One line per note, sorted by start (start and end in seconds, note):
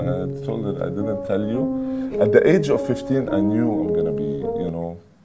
0.00 0.99 C#3
0.99 1.53 C#4
1.53 2.10 C4
2.11 2.68 G#3
2.69 3.26 C#4
3.28 3.83 D#4
3.83 4.40 G#3
4.42 4.69 A#3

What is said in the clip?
And I told her, I didn't tell you. At the age of 15, I knew I'm going to be, you know,